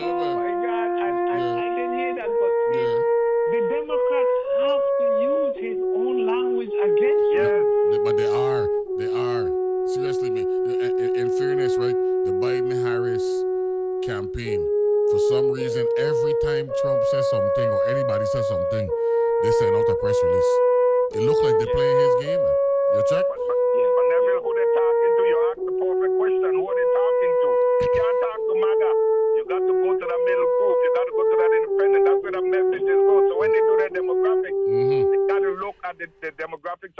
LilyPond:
\new Staff \with { instrumentName = "horn" } { \time 4/4 \tempo 4 = 54 f'2 ais'4. b'8 | cis''4 fis'4 gis'2 | fis'1~ | fis'4 gis'4 ais'4 cis''4~ |
cis''4 ais'4 b'4 a'8 b'8 | cis''4 b'4 ais'4 fis'4 | b'4. a'4 fis'8 b'4 | a'8 g'8 fis'8 g'8 a'8 fis'8 g'4 | }